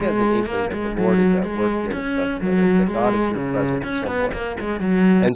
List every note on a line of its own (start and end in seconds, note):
0.00 0.46 G#3
0.46 0.70 A#3
0.72 0.96 G#3
0.97 1.42 F#3
1.42 1.90 G#3
1.92 2.40 C#4
2.41 2.87 F#3
2.87 3.34 G#3
3.34 3.82 C#3
3.83 4.06 C#4
4.06 4.30 B3
4.32 4.56 A#3
4.60 4.80 G#3
4.80 5.28 F#3